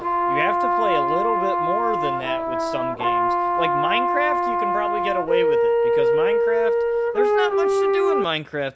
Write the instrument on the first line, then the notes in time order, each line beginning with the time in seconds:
trombone
0.00 F4
2.22 E4
3.02 F4
5.26 A#4
7.14 G#4
7.51 G4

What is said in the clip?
you have to play a little bit more than that with some games. Like minecraft you can probably get away with it because minecraft there's not much to do in minecraft.